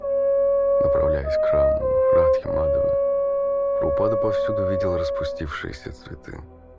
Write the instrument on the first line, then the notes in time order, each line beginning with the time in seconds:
horn
0.00 C#5
1.23 D#5
1.80 C5
2.44 C#5